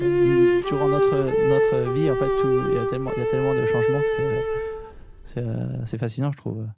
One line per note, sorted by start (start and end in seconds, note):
0.00 0.61 F4
0.63 1.25 G4
1.27 1.84 A4
1.84 3.06 G4
3.07 4.90 A4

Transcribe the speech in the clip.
durant notre notre vie, en fait, tout il y a tellement il y a tellement de changements que c'est c'est euh, c'est fascinant, je trouve.